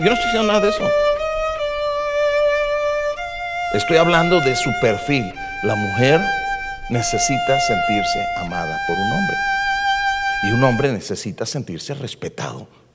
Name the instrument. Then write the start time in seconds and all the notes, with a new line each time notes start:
violin
0.00 F5
0.39 D#5
0.80 D5
1.18 D#5
1.58 D5
3.16 F5
5.35 G5
6.93 F5
8.49 G5